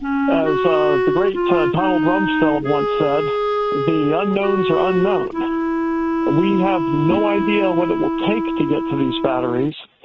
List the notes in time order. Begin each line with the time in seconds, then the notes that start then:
0.00 C#4
0.43 F#4
1.32 F4
1.74 D#4
2.61 G#4
4.40 F#4
5.31 E4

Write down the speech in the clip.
as uh, the great uh, Donald Rumsfeld once said, the unknowns are unknown. We have no idea what it will take to get to these batteries,